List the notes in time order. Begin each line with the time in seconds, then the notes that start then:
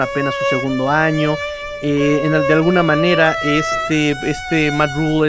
0.00 C#5
0.66 D5
1.97 C#5
2.61 D5
3.25 E5
3.90 F#5